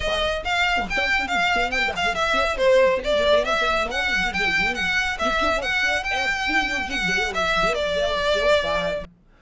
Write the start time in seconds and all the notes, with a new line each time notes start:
0.00 D#5
0.44 F5
0.89 G5
1.27 F5
1.71 G5
1.95 F5
2.14 E5
2.57 C5
3.03 D5
3.44 E5
3.90 F#5
4.33 G5
4.74 F#5
5.18 E5
5.61 F#5
6.03 G5
6.89 F#5
7.34 E5
7.74 D5